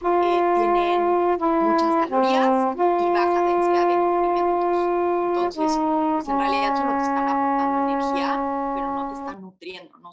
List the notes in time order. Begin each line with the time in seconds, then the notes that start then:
0.01 F4
1.37 E4
2.08 C4
2.74 F4
5.53 D#4
6.22 C#4